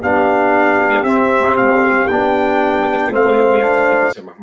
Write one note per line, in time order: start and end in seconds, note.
0.00 1.03 B3
0.00 1.05 D4
0.00 3.10 G4
0.00 1.03 F5
1.03 2.06 C4
1.03 2.08 C4
1.03 1.55 E5
1.56 2.07 F5
2.07 3.11 B3
2.07 3.11 D4
2.07 3.11 G5
3.11 4.13 A3
3.11 3.61 C4
3.11 4.13 C5
3.11 4.13 F5
3.61 4.13 D4